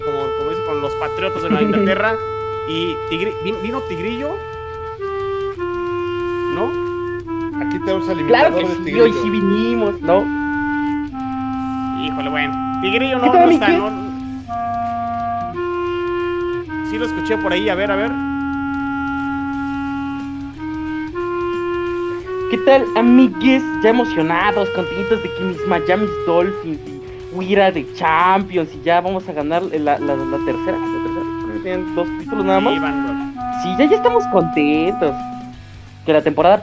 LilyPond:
\new Staff \with { instrumentName = "clarinet" } { \time 4/4 \tempo 4 = 54 a'1~ | a'8 g'8 f'4. e'16 d'16 e'4 | f'4 d'4 c'2~ | c'4 ais4 f'4 dis'4 |
cis'2~ cis'8 dis'8 f'4 | fis'8 f'8 dis'4 ais'4 gis'4 | fis'2. e'4~ | e'8 dis'8 cis'4 b2 | }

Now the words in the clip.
como, como dice, con los Patriotas de Nueva Inglaterra. Y vino Tigrillo, ¿no? Aquí tenemos al limitador claro que sí, Hoy sí vinimos, ¿no? Híjole, bueno. Tigrillo no, no está, no. Sí lo escuché por ahí, a ver, a ver. ¿Qué tal, amigues? Ya emocionados, contentos de que mis Miami Dolphins y Huira de Champions y ya vamos a ganar la, tercera. La tercera, creo que tienen dos títulos nada más. Sí, ya, ya estamos contentos que la temporada